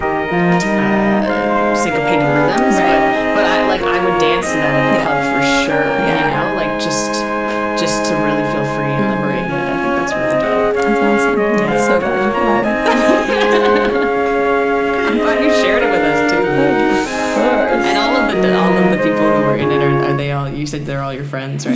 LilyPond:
<<
  \new Staff \with { instrumentName = "trumpet" } { \time 4/4 \tempo 4 = 95 dis''2 f''2 | dis''2 cis''4 dis''4 | f''4 g''4 gis''2~ | gis''1~ |
gis''8 fis''8 f''4 dis''8 f''8 fis''8 ais''8 | gis''4. fis''8 f''2 | dis''4 f''4 fis''4 gis''8 fis''8 | f''4 dis''2 cis''4 | }
  \new Staff \with { instrumentName = "flute" } { \time 4/4 ais'2 c''4 ais'8 gis'8 | g'4 gis'4 ais'4 gis'4~ | gis'4 ais'4 c''2~ | c''2. cis''4 |
dis''4 cis''4. c''8 cis''4 | dis''4 c''4 cis''2 | dis''4 ais'2 gis'4~ | gis'4 ais'4 c''4 gis'4 | }
  \new Staff \with { instrumentName = "horn" } { \time 4/4 g'8 f'8 dis'2 d'4 | dis'2 f'4 dis'4 | cis'2 dis'2~ | dis'2. f'4 |
dis'8 gis'2~ gis'8 fis'8 f'8 | dis'4 gis'2.~ | gis'2 fis'4 dis'4 | f'8 dis'8 fis'8 f'8 dis'4 f'4 | }
  \new Staff \with { instrumentName = "cello" } { \time 4/4 dis8 f8 g4 gis4 ais8 b8 | cis'4 c'4 ais4 c'4 | cis'4 ais4 gis2~ | gis2. cis'4 |
c'4 cis'4 gis4 ais4 | c'4 gis4 cis'2 | c'4 d'4 dis'4 c'4 | cis'4 fis4 gis4 cis4 | }
>>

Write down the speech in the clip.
uh, syncopated rhythms, Right. but but I like I would dance to that at a Yeah. club for sure. You know, like just just to really feel free and liberated. I think that's really dope. That's awesome. I'm Yeah. so glad you feel that way. I'm glad you shared it with us too. Like, of course. and all of the all of the people who were in it are, are they all? You said they're all your friends, right?